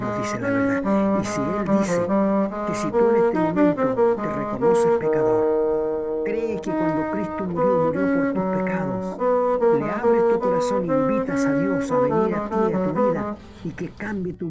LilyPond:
\new Staff \with { instrumentName = "bassoon" } { \time 4/4 \tempo 4 = 144 gis4 cis'4 g4 gis4 | g8 f8 g4 gis4 ais4 | dis'8 d'8 c'8 ais8 gis4 ais4 | dis1 |
dis'2 b4 cis'4 | fis2 b4 ais8 gis8 | ais4 b4 c'4 cis'4~ | cis'8 b8 a8 gis8 a8 fis8 b8 gis8 | }